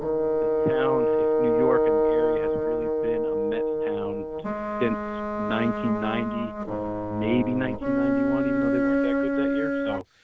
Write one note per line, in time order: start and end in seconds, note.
0.00 4.43 D#3
4.43 6.65 G#3
6.66 7.77 G#2
7.79 10.01 C#4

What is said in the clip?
the town if New York and the area has really been a Mets town since 1990 maybe 1991, even though they weren't that good that year. So,